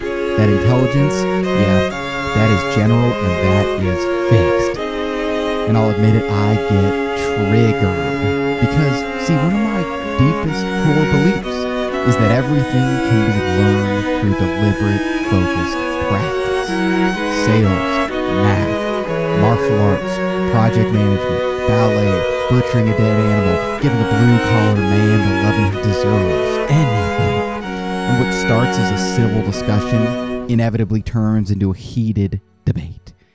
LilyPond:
<<
  \new Staff \with { instrumentName = "violin" } { \time 4/4 \tempo 4 = 63 cis''4. dis''8 f''4 dis''4 | cis''4 dis''4 f''2~ | f''2. fis''4 | dis''8 e''8 fis''2 gis''4~ |
gis''4 fis''4. e''8 dis''4 | cis''2 dis''2 | e''4 fis''4 gis''4 dis''4 | f''4 fis''2 dis''4 | }
  \new Staff \with { instrumentName = "violin" } { \time 4/4 gis'4 ais'8 c''8 cis''4 c''4 | ais'4 gis'2.~ | gis'2 cis''4 ais'4 | fis'4 b'2. |
cis''4. ais'8 b'8 cis''8 fis'8 b'8~ | b'4 ais'4 b'2~ | b'4 ais'4 gis'8 ais'8 b'4~ | b'4 ais'2 fis'4 | }
  \new Staff \with { instrumentName = "viola" } { \time 4/4 f'4 fis'4 gis'4. fis'8 | f'4 dis'4 cis'2~ | cis'1 | b8 cis'8 dis'8 e'8 fis'8 dis'8 e'4~ |
e'4 fis'8 e'8 dis'8 cis'8 dis'8 e'16 fis'16 | gis'4 fis'2. | gis'4 cis'8 dis'8 e'4 fis'4 | gis'4 cis'2 b4 | }
  \new Staff \with { instrumentName = "cello" } { \time 4/4 cis'4 fis4 cis4 gis4 | ais4 c'4 cis'2 | cis4 cis'8 c'8 ais8 gis8 fis4 | b4. cis'8 dis'8 b8 e'8 dis'8 |
cis'8 b8 ais8 fis8 gis8 ais8 b8 gis8 | e8 cis8 fis4 b4 ais4 | gis4 ais8 c'8 cis'4 b8 a8 | gis4 fis2 b,4 | }
>>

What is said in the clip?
that intelligence, yeah, that is general and that is fixed. And I'll admit it, I get triggered. Because, see, one of my deepest core beliefs is that everything can be learned through deliberate, focused practice. Sales, math, martial arts, project management, ballet, butchering a dead animal, giving a blue collar man the loving he deserves, anything. And what starts as a civil discussion inevitably turns into a heated debate.